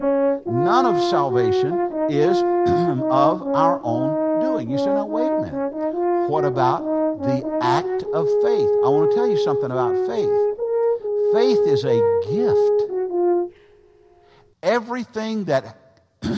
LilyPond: \new Staff \with { instrumentName = "horn" } { \time 4/4 \tempo 4 = 142 cis'4 f'2 fis'4 | f'8 dis'8 f'2 dis'4 | cis'4 dis'2 cis'4 | dis'4 cis'8 dis'8 f'4 fis'8 f'8 |
dis'4 cis'8 dis'8 f'8 fis'8 gis'4~ | gis'2. fis'4 | gis'4 ais'4 gis'2 | ais'4 gis'4. fis'8 f'4 | }